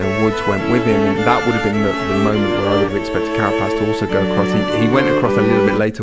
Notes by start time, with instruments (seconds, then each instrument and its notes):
0.00 cello A3, viola A4, violin C#5 E5
0.29 cello B3, violin B4
0.57 cello C#4, viola E4, violin A4
0.86 cello A3, viola C#4
1.14 viola D4, cello D4, violin F5
1.73 cello A3, viola C#4, violin E5
2.07 violin G4
2.33 cello A#3, viola D4, violin F4 D5
2.62 violin G4
2.87 cello A3, viola E4, violin A4 C#5
4.08 cello F#3, viola D4, violin D5
4.67 cello D3, violin F#4
4.93 violin C5
5.23 cello G3, violin G4 B4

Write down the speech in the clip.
and Woods went with him, and that would have been the, the moment where I would have expected Carapaz to also go across. He he went across a little bit later